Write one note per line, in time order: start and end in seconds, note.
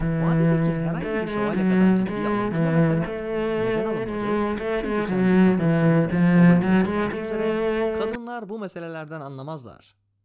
0.00 1.00 E3
1.03 1.27 A3
1.27 1.53 G#3
1.55 2.05 F#3
2.08 2.51 G#3
2.51 3.02 E3
3.05 4.06 A3
4.06 4.57 G#3
4.59 4.84 A3
4.84 5.08 G#3
5.08 5.58 F#3
5.58 6.09 E3
6.11 6.61 F3
6.61 6.85 F#3
6.85 7.10 G#3
7.11 8.13 A3